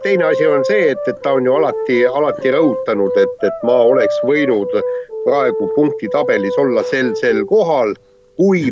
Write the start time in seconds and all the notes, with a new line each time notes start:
0.00 C5
0.93 D5
1.21 B4
1.46 G4
1.68 A4
1.91 B4
2.18 D5
2.40 C5
2.89 B4
3.39 E5
3.60 D5
4.33 C#5
4.59 B4
5.09 A4
6.02 B4
7.01 A4
7.27 G4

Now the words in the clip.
teine asi on see, et, et ta on ju alati, alati rõhutanud, et, et ma oleks võinud praegu punktitabelis olla sel, sel kohal, kui